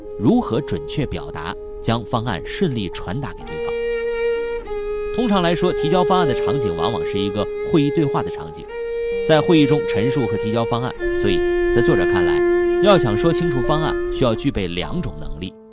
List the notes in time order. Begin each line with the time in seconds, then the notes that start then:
0.00 G#4
3.46 A#4
4.65 G#4
8.68 A#4
10.97 F4